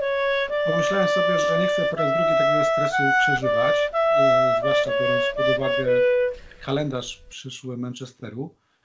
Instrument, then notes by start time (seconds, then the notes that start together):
clarinet
0.00 C#5
0.49 D5
1.96 E5
2.91 F#5
3.41 D5
3.92 E5
4.61 D5
4.86 C#5
5.35 D5
5.60 C#5
5.84 B4